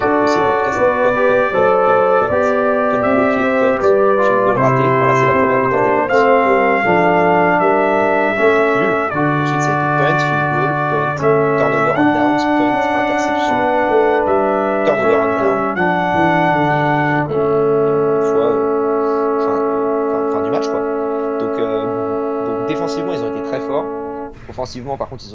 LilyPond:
<<
  \new Staff \with { instrumentName = "trumpet" } { \time 4/4 \tempo 4 = 79 d''1 | e''4 d''4 c''2 | f''2 e''2 | d''2~ d''8. e''4 fis''16~ |
fis''2~ fis''8. e''4~ e''16~ | e''8. fis''2 e''4~ e''16~ | e''1~ | e''1 | }
  \new Staff \with { instrumentName = "horn" } { \time 4/4 a'4 b'4 c''4 d''4~ | d''8 c''8 b'4 g'2 | c''8 ais'8 a'4 ais'4 a'4~ | a'1~ |
a'4.~ a'16 b'2 a'16~ | a'1~ | a'1~ | a'1 | }
  \new Staff \with { instrumentName = "trombone" } { \time 4/4 fis'4. g'8 a'4 g'4~ | g'4. f'8 e'4. d'8 | c'4 d'2 cis'4 | fis'2~ fis'8. cis'4 d'16~ |
d'2.~ d'8. cis'16~ | cis'8. d'2 cis'4~ cis'16~ | cis'1~ | cis'1 | }
  \new Staff \with { instrumentName = "tuba" } { \time 4/4 d'8 cis'8 b4 fis4 b4 | c'4 g4 c4 c'8 ais8 | a8 g8 f4 g4 a4 | d2~ d8. a4 d'16~ |
d'8. cis'4 b8 a8 g4 a16~ | a16 g8 f8 e8 d4 a4~ a16~ | a1~ | a1 | }
>>